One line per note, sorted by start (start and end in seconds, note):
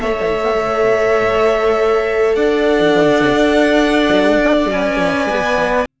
0.00 2.36 A3
0.00 4.71 A4
0.00 2.35 C#5
0.00 2.35 E5
2.35 4.70 D4
2.35 5.86 D5
2.35 4.70 F#5
4.70 5.28 C#4
4.70 5.86 B4
4.70 5.86 G#5
5.29 5.86 B3